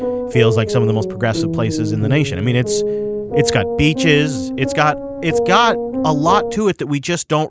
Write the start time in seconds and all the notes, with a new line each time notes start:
0.00 B3
0.33 A3
0.66 G#3
0.98 F#3
1.33 E3
1.64 D#3
2.01 C#3
2.62 G#3
3.30 A#3
3.94 C4
4.62 C#4
5.28 A#3
5.92 C4
6.27 A#3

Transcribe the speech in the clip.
feels like some of the most progressive places in the nation. I mean, it's it's got beaches, it's got it's got a lot to it that we just don't